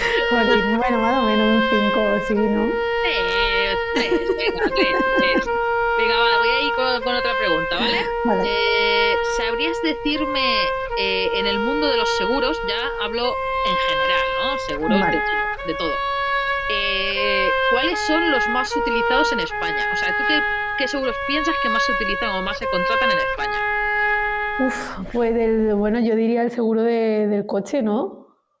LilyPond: \new Staff \with { instrumentName = "oboe" } { \time 4/4 \tempo 4 = 77 ais'4 c''2 ais'4~ | ais'2 c''4 ais'4~ | ais'4 c''4 ais'2~ | ais'4 c''4 ais'2~ |
ais'4 c''2 gis'4 | cis''2 c''4 gis'4 | ais'4 gis'2 cis''4~ | cis''4 c''4 gis'2 | }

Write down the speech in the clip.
bueno, más o menos un 5 sí, ¿no? Sí, tres, venga, tres, tres. Venga, va, voy a ir con, otra pregunta, ¿vale? Eh, ¿Sabrías decirme eh, en el mundo de los seguros, ya hablo en general, ¿no? Seguros de, todo. Eh, ¿Cuáles son los más utilizados en España? O sea, ¿tú qué, seguros piensas que más se utilizan o más se contratan en España? Uf, pues el, bueno, yo diría el seguro del coche, ¿no?